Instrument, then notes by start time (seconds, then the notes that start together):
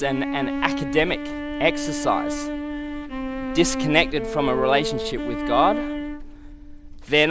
viola
0.00 C#4
1.05 D4
3.08 C4
4.15 A3
5.16 D4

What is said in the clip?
an an academic exercise, disconnected from a relationship with God, then